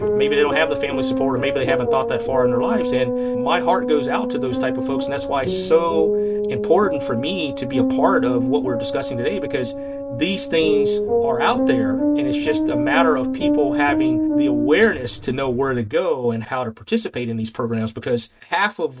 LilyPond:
\new Staff \with { instrumentName = "tuba" } { \time 4/4 \tempo 4 = 130 gis4 cis'4 c'4 cis'8 b8 | ais4 b2.~ | b4.~ b16 c'4 cis'4 fis16~ | fis8. gis2 cis'4~ cis'16~ |
cis'8. c'2 cis'4~ cis'16~ | cis'2. gis4 | ais4 c'4 d'4 dis'8 d'8 | c'4 d'4 dis'4 d'4 | }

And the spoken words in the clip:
Maybe they don't have the family support or maybe they haven't thought that far in their lives. And my heart goes out to those type of folks. And that's why it's so important for me to be a part of what we're discussing today because these things are out there and it's just a matter of people having the awareness to know where to go and how to participate in these programs because half of